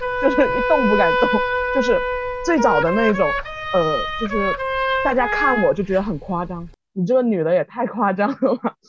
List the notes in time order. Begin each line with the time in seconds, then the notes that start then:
0.00 B4
2.56 A#4
2.85 C5
3.12 C#5
3.44 D#5
4.29 C#5
4.57 C5
5.17 G#4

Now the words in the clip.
就是一动不敢动，就是最早的那种，呃，就是大家看我就觉得很夸张，你这个女的也太夸张了吧？